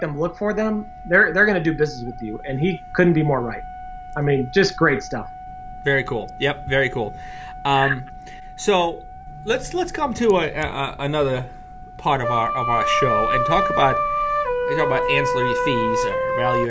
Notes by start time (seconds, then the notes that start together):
0.00 F#5
12.22 D5
14.44 B4
16.10 C5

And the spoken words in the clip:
them look for them, they're they're going to do business with you and he couldn't be more right. I mean, just great stuff. Very cool. Yep, very cool. Um, so let's let's come to a, a, another part of our of our show and talk about I talk about ancillary fees or value